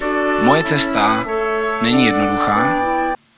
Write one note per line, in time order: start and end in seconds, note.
0.00 0.61 D4
0.00 0.62 F#4
0.00 0.92 A4
0.00 0.61 D5
0.61 1.24 C#4
0.61 1.25 E4
0.61 1.89 E5
0.93 1.25 B4
1.24 1.87 A3
1.24 2.53 A4
1.24 1.91 C#5
1.88 2.51 D4
1.88 3.15 D5
1.88 2.54 F#5
2.52 3.15 B3
2.52 2.81 D4
2.52 3.15 G5
2.81 3.13 E4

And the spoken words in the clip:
Moje cesta není jednoduchá